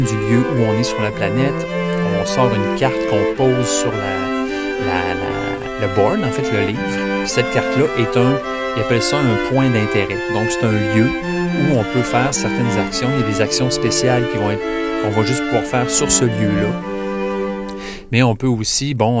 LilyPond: <<
  \new Staff \with { instrumentName = "violin" } { \time 4/4 \tempo 4 = 107 c''2. d''4~ | d''4 c''4 d''4 e''4 | g''4. f''8 e''4. f''8 | g''4 f''4 e''8 d''8 e''4 |
f''4 g''4 a''4 g''4 | a''8 g''8 f''4 g''8 f''8 e''4 | d''2 e''4 f''4 | e''4 d''4 b'2 | }
  \new Staff \with { instrumentName = "violin" } { \time 4/4 g'4 a'8 b'8 c''2 | b'4 a'4 g'2~ | g'2. a'4 | b'4 c''4 g'4 c''4~ |
c''8 b'8 c''2.~ | c''4 d''8 c''8 ais'4 a'4~ | a'1~ | a'2 g'2 | }
  \new Staff \with { instrumentName = "viola" } { \time 4/4 e'2 g'4 a'4 | g'8 f'8 e'4 d'4 c'4 | d'8 c'8 d'4 c'2 | d'4 c'4 g'2 |
f'4 g'4 f'4 e'4 | f'8 e'8 d'4 e'8 d'8 cis'4 | f'2 e'4 d'4 | cis'4 d'2. | }
  \new Staff \with { instrumentName = "cello" } { \time 4/4 c'8 b8 a4 e4 f4 | g4 a4 b4 c'4 | b2 c'4 a4 | g4 a4 b4 c'4 |
d'4 e'4 f'4 c'4 | f4 ais8 a8 g4 a4 | d4 d'4 cis'4 d'4 | a8 g8 f4 g2 | }
>>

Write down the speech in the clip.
du lieu où on est sur la planète, on sort une carte qu'on pose sur le board, en fait, le livre. Cette carte-là est un, ils appellent ça un point d'intérêt. Donc, c'est un lieu où on peut faire certaines actions. Il y a des actions spéciales qui vont qu'on va juste pouvoir faire sur ce lieu-là. Mais on peut aussi, bon,